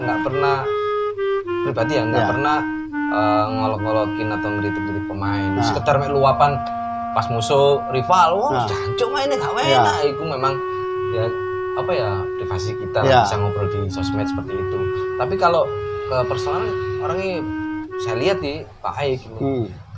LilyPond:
\new Staff \with { instrumentName = "clarinet" } { \time 4/4 \tempo 4 = 104 dis'8 g'8 gis'4 g'8 f'8 dis'4~ | dis'4 d'4 c'8 dis'4.~ | dis'4 d'4 ais2~ | ais2. g'4 |
gis'2 fis'2~ | fis'2. gis'4 | cis'4 fis'2 gis'4 | fis'2 dis'4 fis'4 | }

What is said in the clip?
nggak pernah pribadi ya nggak Ya. pernah eh, ngolok-ngolokin atau ngeritik-ngeritik pemain Nah. sekedar mek luapan pas musuh rival wah Nah. jancuk mainnya gak Ya. enak itu memang ya apa ya privasi kita Ya. bisa ngobrol di sosmed seperti itu tapi kalau ke personal orangnya saya lihat di Pak Aik ini Hmm.